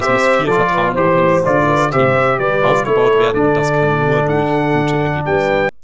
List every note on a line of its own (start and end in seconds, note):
0.00 0.46 C4
0.00 0.47 G4
0.00 0.45 C5
0.00 0.46 E5
0.45 0.94 F3
0.45 0.96 F4
0.45 0.69 A4
0.45 0.94 D5
0.72 0.92 B4
0.92 1.42 E3
0.92 1.43 G4
0.92 1.64 C5
0.92 1.43 C5
1.44 1.93 D3
1.44 1.91 F4
1.44 1.91 D5
1.66 1.90 B4
1.91 2.38 C3
1.91 2.61 G4
1.91 2.38 C5
1.91 2.38 E5
2.38 2.85 G3
2.38 2.86 B4
2.38 2.84 D5
2.61 2.85 F4
2.84 3.32 A3
2.84 3.33 E4
2.84 5.25 A4
2.84 3.32 C#5
3.33 5.24 D3
3.33 5.69 D4
3.33 4.28 D5
4.28 5.23 F#5
5.25 5.69 G3
5.25 5.69 B4
5.25 5.69 G5